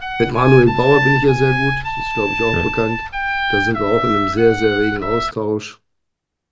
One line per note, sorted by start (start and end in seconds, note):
0.00 0.31 F#5
0.34 0.66 G#5
0.66 1.27 A5
1.27 1.84 G#5
1.84 3.09 A5
3.12 3.74 G5
3.74 4.36 E5
4.36 4.99 F#5
5.01 5.31 E5